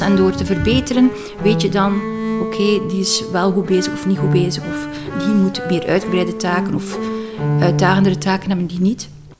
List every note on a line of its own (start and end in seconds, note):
0.00 0.46 C#4
0.46 0.92 D4
0.93 1.39 G#3
1.39 1.82 E3
1.82 3.67 A3
3.70 4.15 D4
4.15 4.60 D3
4.60 5.06 D4
5.09 5.53 C#4
5.53 5.99 B3
6.00 6.46 A3
6.46 6.92 G3
6.94 7.38 A3
7.38 8.30 D3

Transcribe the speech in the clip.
En door te verbeteren, weet je dan oké, die is wel goed bezig of niet goed bezig, of die moet meer uitgebreide taken of uitdagendere taken hebben die niet.